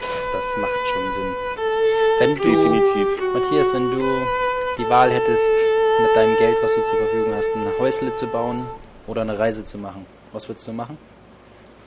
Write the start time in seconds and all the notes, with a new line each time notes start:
0.00 B4
1.56 A4
2.38 G4
3.19 F#4
4.00 B4
4.77 A4